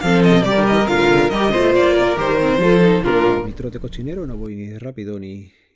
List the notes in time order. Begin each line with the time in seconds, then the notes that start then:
0.00 F3 C4 A4 F5
0.22 D#5
0.43 G3 G4 D5
0.49 A#4
0.67 D#5
0.87 D3 F4 F5
1.29 G3 G4 D#5
1.50 A3 F4 C5
1.74 A#3 D5
1.93 A#4
2.15 D#3 G4 C5
2.40 C4
2.57 F3 F4 A4
2.81 D#4
3.03 A#2 D4 F4 A#4